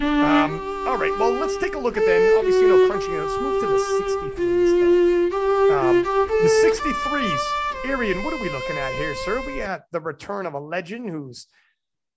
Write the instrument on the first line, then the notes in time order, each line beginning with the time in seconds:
viola
0.00 D4
0.48 G4
1.95 A4
2.42 F#4
2.91 G4
4.37 F4
5.31 G4
5.81 F4
6.04 G4
6.29 A4
6.79 D5
7.72 C5